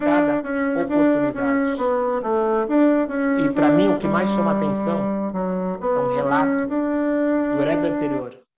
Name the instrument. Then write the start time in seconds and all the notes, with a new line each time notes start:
bassoon
0.00 D4
0.43 C#4
0.88 D4
1.34 C#4
1.77 B3
2.22 A3
2.68 D4
3.08 C#4
3.54 D4
4.02 G3
5.33 F#3
5.80 B3
6.23 C#4
6.68 D4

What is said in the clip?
cada oportunidade. E para mim o que mais chama atenção é um relato do Rebbe anterior,